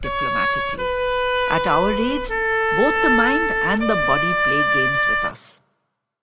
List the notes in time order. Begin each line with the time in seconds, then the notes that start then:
0.03 C#5
0.77 B4
2.29 A4
3.80 D5